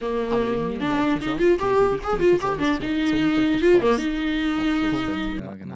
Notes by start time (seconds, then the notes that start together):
0.01 A#3
0.80 D4
1.21 D#4
1.39 F4
1.59 G4
2.03 G#4
2.19 F4
2.41 G4
2.58 D4
2.82 D#4
3.61 F4
3.80 A#3
3.97 D#4